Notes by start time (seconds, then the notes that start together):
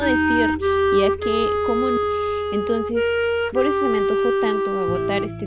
0.00 D#4
0.59 G4
1.18 G#4
2.93 A#4
3.53 G4